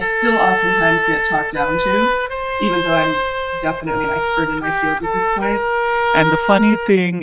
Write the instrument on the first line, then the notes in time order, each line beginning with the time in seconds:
oboe
0.00 A4
1.55 B4
2.29 C5
3.86 A#4
4.62 G4
5.02 A4
5.41 A#4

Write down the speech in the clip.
still oftentimes get talked down to, even though I'm definitely an expert in my field at this point. And the funny thing